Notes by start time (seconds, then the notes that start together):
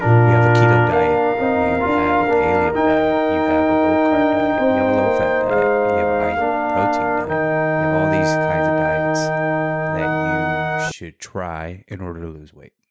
0.00 A#2 D4 F4 A#4
0.89 A#3 A#4 F5
1.37 C4 D#4
1.80 D4 F4
2.28 A#3 D4
2.73 D#4 G5
4.10 D4
4.55 C4 C5
5.02 A#3
5.48 G#3 F5
6.36 A#3 D4 A#4
7.27 D#3 D#4 G5
9.99 F#5